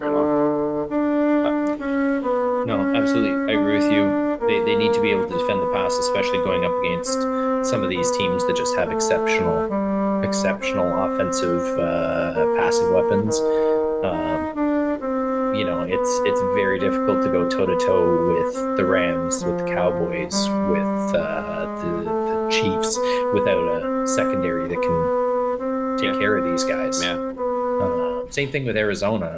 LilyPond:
\new Staff \with { instrumentName = "bassoon" } { \time 4/4 \tempo 4 = 68 d4 d'4 cis'8 b8 cis'4 | d'4 ais4 b2 | c'4 b4 a4 g4 | c'2 ais4 dis4 |
dis'8 d'8 c'4 b4 c'4 | b4 c'4 f4 g4 | gis4 a4 b4 c'4 | b4 c'2 b4 | }